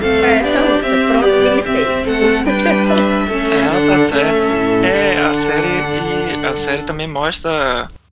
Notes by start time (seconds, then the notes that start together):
0.00 A3 C4 A4 F5
0.38 B3 D4 G4 D5
0.82 C4 E5
1.22 G3 B3 D5
1.65 C4 E5
2.04 A3 A4 F#5
2.44 G3 D4 B4 G5
2.88 E5
3.27 A3 C#4 A4
3.69 D3 D4 F#5
4.09 A3 C#4 E5
4.52 A2
4.90 D3 D4 F#5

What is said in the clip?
para essa luta. Pronto, militei, desculpa. Ah, tá certo. É, a série e a série também mostra